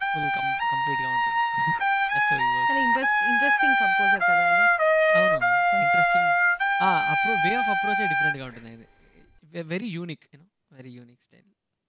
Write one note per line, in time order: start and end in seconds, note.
0.00 0.59 G5
0.59 1.79 A#5
1.79 2.09 G5
2.09 2.38 G#5
2.38 2.98 A#5
3.01 3.58 G#5
3.58 4.18 G5
4.19 4.78 F5
4.78 5.38 D#5
5.41 6.58 F5
6.58 8.38 G5